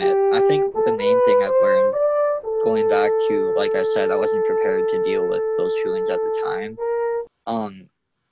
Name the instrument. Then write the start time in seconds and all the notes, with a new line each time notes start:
horn
0.00 G4
0.74 A4
0.98 B4
1.45 C5
1.92 D5
2.43 A4
6.77 A#4